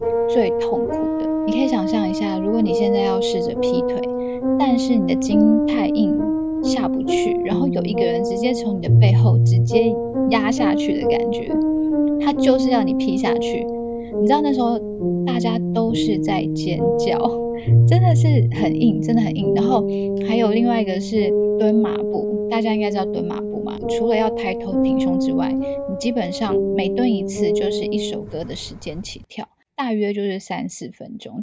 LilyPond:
\new Staff \with { instrumentName = "tuba" } { \time 4/4 \tempo 4 = 68 ais4 dis'2 ais4 | b4 c'4 d'4 dis'8 c'8 | f'8 f8 ais4 ais,4 ais8 c'8 | d'8 ais8 dis'8 d'8 c'4 ais4 |
gis4 f4 dis4 ais4 | ais,4 dis4 g2 | gis2. ais4 | c'4 cis'4 g4 gis4 | }